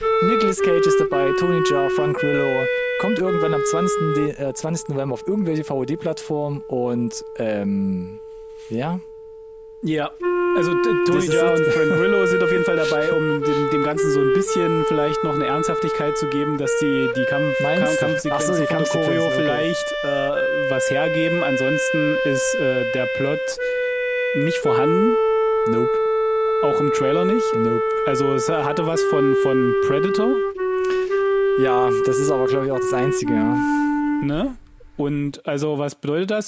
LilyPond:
\new Staff \with { instrumentName = "clarinet" } { \time 4/4 \tempo 4 = 56 a'8 g'8 fis'4 b'4 gis'4 | a'1~ | a'4. f'4 ais'4.~ | ais'8 a'8 g'8 a'2 ais'8 |
c''4 d''2 c''4~ | c''2 b'4 a'4~ | a'2. g'4~ | g'8 fis'8 g'4. fis'8 d'4 | }